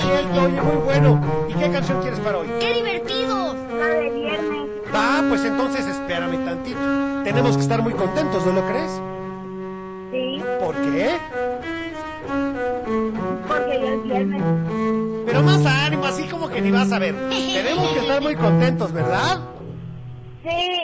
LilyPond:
\new Staff \with { instrumentName = "double bass" } { \time 4/4 \tempo 4 = 98 fis8 f8 dis8 d8 dis8 f8 fis8 gis8 | ais4 c'4 ais4 gis4 | cis'2 c'4 cis'4 | cis4 fis2.~ |
fis4 b8 cis'8 dis'8 b8 e'8 dis'8 | cis'8 b8 a8 fis8 b8 a8 g8 e8 | a4 d4 fis4 g4 | c'4 dis4 e4 b,4 | }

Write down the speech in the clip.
cierto, oye, muy bueno. ¿Y qué canción quieres para hoy? ¡Qué divertido! La de viernes. Va, pues entonces espérame tantito. Tenemos que estar muy contentos, ¿no lo crees? Sí, ¿Por qué? porque ya es viernes. Pero más ánimo, así como que ni vas a ver. Tenemos que estar muy contentos, ¿verdad? Sí,